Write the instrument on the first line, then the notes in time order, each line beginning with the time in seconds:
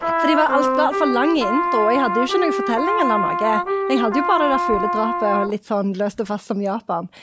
trombone
0.01 E4
0.47 C4
0.90 G4
1.40 F4
2.29 G4
2.76 F4
3.66 G4
4.11 F4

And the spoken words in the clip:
for de var alt- var altfor lang intro, og jeg hadde jo ikke noen fortelling eller noe. Jeg hadde jo bare det der fugledrapet og litt sånn løst og fast som Japan.